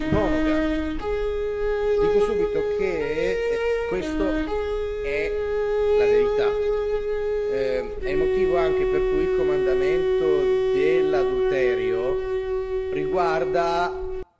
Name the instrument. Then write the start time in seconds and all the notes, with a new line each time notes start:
viola
0.00 D#4
1.00 G#4
3.00 A#4
4.00 D#4
4.47 G#4
8.01 F#4